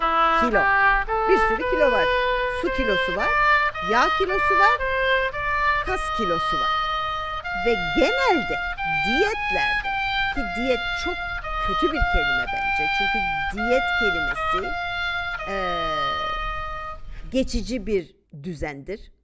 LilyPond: \new Staff \with { instrumentName = "oboe" } { \time 4/4 \tempo 4 = 113 e'4 g'4 a'4 b'4~ | b'4 c''4 d''4 dis''4 | d''4 c''4 d''4 dis''4~ | dis''2 f''2~ |
f''8 g''4 gis''4 g''4 f''8~ | f''4. dis''4 f''4 g''8~ | g''4. f''4. dis''8 f''8~ | f''4 dis''2. | }